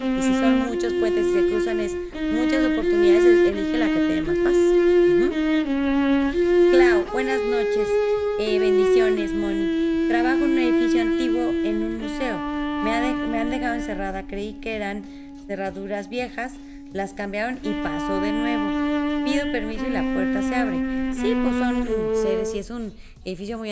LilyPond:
\new Staff \with { instrumentName = "viola" } { \time 4/4 \tempo 4 = 85 c'4 f'2 dis'4 | f'4 dis'4 f'4. dis'8 | cis'4 f'4 gis'2 | fis'4 e'2.~ |
e'4 d'2. | cis'1~ | cis'4 d'2. | c'2 b4 a4 | }